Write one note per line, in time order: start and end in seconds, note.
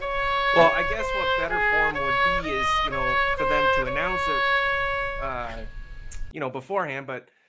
0.00 0.96 C#5
0.98 1.46 C5
1.49 1.94 G#4
1.94 2.42 C#5
2.43 2.90 D#5
2.90 3.37 C#5
3.37 3.85 C5
3.86 5.30 C#5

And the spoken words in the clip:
Well, I guess what better form would be is, you know, for them to announce it uh you know beforehand, but